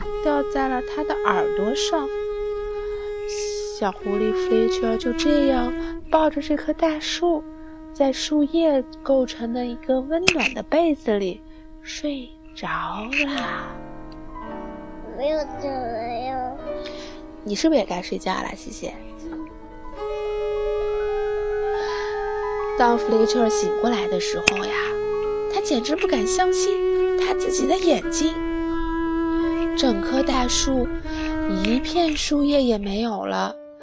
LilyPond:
\new Staff \with { instrumentName = "viola" } { \time 4/4 \tempo 4 = 60 gis'1 | fis'4 e'4 dis'2~ | dis'1~ | dis'1~ |
dis'1 | gis'1~ | gis'2 fis'2 | e'2. dis'4 | }